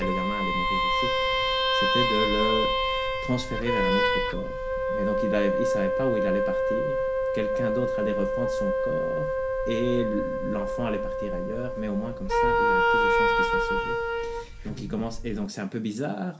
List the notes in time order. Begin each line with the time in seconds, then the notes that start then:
0.00 C5
3.65 B4
4.33 C5
12.29 A#4